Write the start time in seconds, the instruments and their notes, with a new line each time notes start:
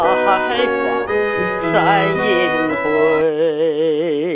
0.00 tuba B3, trombone D#4, horn F#4, trumpet B4
0.52 tuba A#3, trombone C#4, trumpet C#5
1.06 tuba G#3, trombone G#4, horn B4, trumpet D#5
1.37 tuba F#3
1.61 tuba E3, trumpet E5
2.13 tuba B3, trombone F#4, trumpet D#5
2.69 tuba C#4, trombone E4, trumpet E5
2.98 horn A#4